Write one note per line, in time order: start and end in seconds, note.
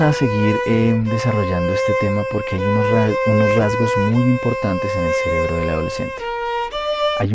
0.00 1.02 B4
1.05 2.58 C5
2.58 3.08 B4
3.08 3.60 C5
3.60 4.11 B4
4.14 6.19 C5
6.19 6.70 A#4
6.71 7.23 D5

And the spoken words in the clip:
a seguir eh, desarrollando este tema porque hay unos, unos rasgos muy importantes en el cerebro del adolescente. Hay